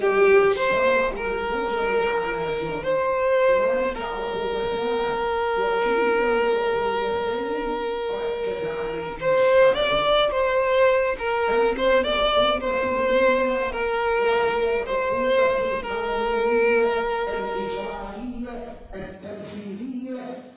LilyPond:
\new Staff \with { instrumentName = "violin" } { \time 4/4 \tempo 4 = 106 g'4 c''4 ais'2~ | ais'4 c''2 ais'4~ | ais'1~ | ais'1~ |
ais'16 c''4 d''4 c''4. ais'16~ | ais'8. c''8 d''4 c''4.~ c''16~ | c''16 ais'2 c''4.~ c''16 | ais'1 | }